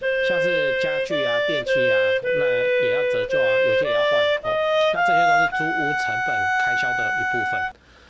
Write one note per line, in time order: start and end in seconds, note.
0.01 1.09 C5
1.09 1.64 D5
1.66 2.21 C5
2.22 3.29 B4
3.29 3.83 C5
3.83 4.38 D5
4.42 4.95 D#5
4.95 5.50 F5
5.50 7.71 F#5